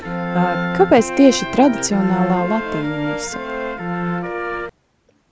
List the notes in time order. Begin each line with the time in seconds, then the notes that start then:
0.00 F3 C4 A4 F5
0.94 C4 F4 C5 G5
1.41 C3 E4
1.66 A#4
1.90 F3 F4 A4 F5
2.35 A3 C5
2.61 D#4
2.81 A#3 D4 A#4
3.30 A3 C4 C5
3.76 F3 F4 A4
4.22 A#3 A#4 D5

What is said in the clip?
Kāpēc tieši tradicionālā latīņu mise?